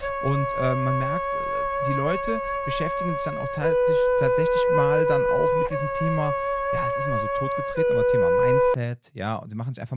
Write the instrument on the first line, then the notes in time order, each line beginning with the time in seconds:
flute
0.00 C#5
3.61 B4
5.69 C#5
7.75 B4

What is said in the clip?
Und äh, man merkt, äh, die Leute beschäftigen sich dann auch tatsächlich mal dann auch mit diesem Thema, ja, es ist immer so totgetreten, aber Thema Mindset, ja, und sie machen sich einfach